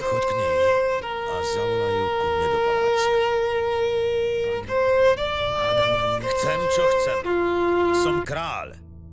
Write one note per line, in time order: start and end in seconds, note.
0.00 1.01 C5
1.01 4.63 A#4
4.67 5.16 C5
5.16 6.20 D5
6.22 7.24 C5
7.24 8.25 F4